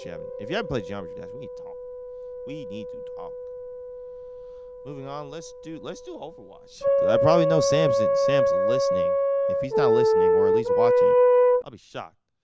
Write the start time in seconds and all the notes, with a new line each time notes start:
0.00 B4
6.80 C#5
9.71 A4
10.65 B4